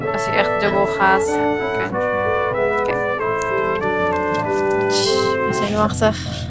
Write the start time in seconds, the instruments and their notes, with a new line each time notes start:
0.00 tuba A3, trombone A4, horn C#5, trumpet E5
0.32 tuba B3, horn D5
0.64 tuba C#4, trombone E4, horn A4
0.95 tuba A3, trombone C#4
1.25 tuba D4, trombone D4, trumpet F#5
1.58 tuba C#4, trombone E4
1.89 tuba B3, trombone F#4, horn B4, trumpet D5
2.23 tuba A3
2.53 tuba G#3, trombone B3, trumpet E5
2.89 trumpet D5
3.16 tuba A3, trombone E4, horn A4, trumpet C5
3.48 tuba G3
3.80 tuba F#3, trombone D4, trumpet D5
4.12 trumpet C5
4.42 tuba G3, horn G4, trumpet B4
5.03 tuba A3, trombone C4, trumpet C5
5.36 horn F#4